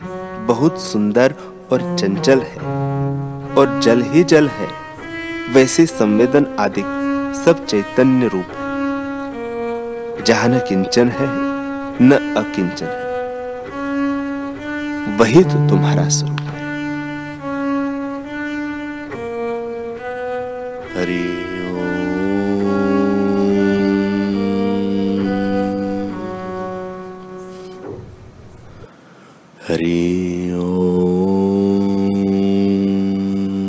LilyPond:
\new Staff \with { instrumentName = "double bass" } { \time 4/4 \tempo 4 = 69 fis2 f8 dis8 cis4 | cis'4 dis'8. e'4 c'4 cis'16~ | cis'8. dis'4 cis'4 ais4 b16~ | b8. cis'4 d'4 b4 cis'16~ |
cis'8. d'4 d4~ d16 d'4 | cis'4 d'4 ais4 b4 | e'4 d'4 cis'4 d'4 | ais4 b4 fis2 | }